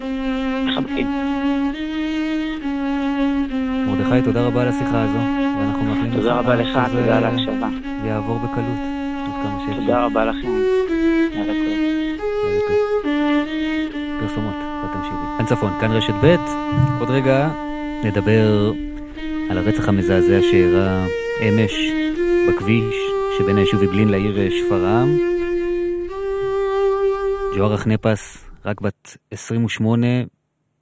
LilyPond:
\new Staff \with { instrumentName = "viola" } { \time 4/4 \tempo 4 = 69 c'4 cis'4 dis'4 cis'4 | c'4 cis'2 c'4~ | c'4 cis'2. | fis'8 e'8 dis'4 gis'4 d'8 dis'8 |
d'1~ | d'2 dis'4 f'4 | ais'4 dis'8 f'8 g'2 | f'2 g'2 | }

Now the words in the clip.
מחבקים. מרדכי, תודה רבה על השיחה הזו, ואנחנו מאחלים לך תודה רבה לך, תודה על ההקשבה. יעבור בקלות, עד כמה שאפשר. תודה רבה לכם. לילה טוב. לילה טוב. פרסומות, ואתם שוב איתי. כאן צפון, כאן רשת ב', עוד רגע נדבר על הרצח המזעזע שאירע אמש בכביש שבין היישוב אעבלין לעיר שפרעם. ג'והרה חנפס, רק בת 28,